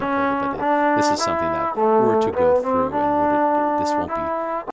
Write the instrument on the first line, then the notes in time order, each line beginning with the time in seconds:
trombone
0.00 C#4
0.60 D4
1.19 E4
1.75 A3
2.33 B3
2.62 C4
2.91 D4
4.07 E4